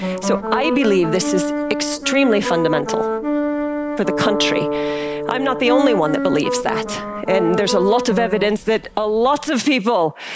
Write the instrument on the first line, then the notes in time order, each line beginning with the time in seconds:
bassoon
0.00 F#3
0.21 G3
0.41 A3
0.61 B3
0.78 C#4
1.02 A3
1.20 D4
2.01 C#4
2.42 B3
2.85 A3
3.21 D4
4.02 D3
5.64 D4
6.01 C#4
6.42 B3
6.64 A3
6.84 G#3
7.25 A3
7.64 B3
8.08 F#3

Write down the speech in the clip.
So I believe this is extremely fundamental for the country. I'm not the only one that believes that. And there's a lot of evidence that a lot of people,